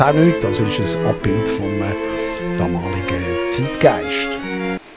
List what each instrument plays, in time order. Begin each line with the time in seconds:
0.00 cello A3, viola C4, violin B4 C5
0.20 viola E4, violin A4
0.39 cello D3, viola F4, violin B4
0.59 viola B3
0.78 cello E3, viola E4, violin G#4
1.00 viola D4
1.19 cello A2, viola C4, violin E4 A4
1.60 cello A3, viola E4, violin A4 C5
2.38 cello F3, viola F4
2.79 cello A#2, viola C#4, violin F4 A#4
3.01 violin C5
3.17 cello A#3, viola F4, violin A#4 C#5
3.59 cello C4, viola D#4, violin D#5
3.79 violin G#4
4.00 viola C#4, cello C#4, violin F5
4.39 cello F#3, violin A#4 F#5
4.59 violin F5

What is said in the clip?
auch nicht. Das ist ein Abbild vom äh, damaligen Zeitgeist.